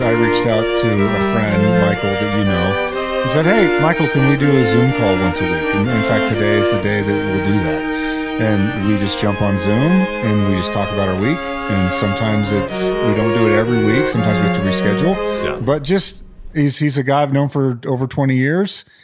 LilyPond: <<
  \new Staff \with { instrumentName = "violin" } { \time 4/4 \tempo 4 = 123 ais'4 d''4 e''4 f''4~ | f''4 g''4 dis''4 f''4 | g''4 f''2 g''4 | f''4 d''4 g''2~ |
g''2. gis''4~ | gis''4 dis''2 f''4~ | f''2 dis''4 cis''4 | fis''4 f''4 dis''2 | }
  \new Staff \with { instrumentName = "violin" } { \time 4/4 f'4 ais'2 c''4 | d''2 c''4 ais'4~ | ais'4 a'4 ais'2 | c''4 ais'2.~ |
ais'2 c''2~ | c''2. cis''4~ | cis''4. c''8 ais'2~ | ais'8 c''8 cis''2 c''4 | }
  \new Staff \with { instrumentName = "viola" } { \time 4/4 d'4 f'4 g'4 a'4 | ais'4 g'2 f'4 | dis'8 d'8 c'4 d'4 dis'8 d'8 | c'4 f'4 dis'2~ |
dis'1~ | dis'4 gis'2.~ | gis'2 fis'4 f'4 | fis'4 gis'4 ais'4 gis'8 fis'8 | }
  \new Staff \with { instrumentName = "cello" } { \time 4/4 ais,4 ais4 g4 f4 | ais4 b4 c'4 d'4 | dis'4 f'4 ais4 dis'4 | a4 ais4 dis2 |
dis'4. d'8 c'8 ais8 gis4~ | gis2. cis'4~ | cis'4 cis4 fis8 gis8 ais4 | dis4 f4 fis4 gis4 | }
>>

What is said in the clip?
I reached out to a friend, Michael, that you know, and said, Hey, Michael, can we do a Zoom call once a week? And in fact, today is the day that we'll do that. And we just jump on Zoom and we just talk about our week. And sometimes it's, we don't do it every week. Sometimes we have to reschedule. Yeah. But just, he's, he's a guy I've known for over 20 years